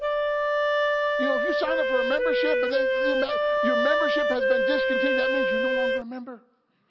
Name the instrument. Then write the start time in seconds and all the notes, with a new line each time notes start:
clarinet
0.00 D5
1.64 C5
2.18 B4
2.71 C5
3.27 D5
4.38 C5